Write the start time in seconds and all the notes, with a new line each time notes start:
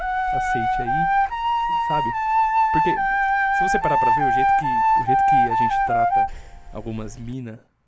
0.00 F#5
0.85 G5
1.29 A#5
2.13 A5
2.96 G5
3.80 A5
4.19 G5
4.62 A5
5.06 G5
5.49 A5
5.70 G5
5.88 F5
6.09 G5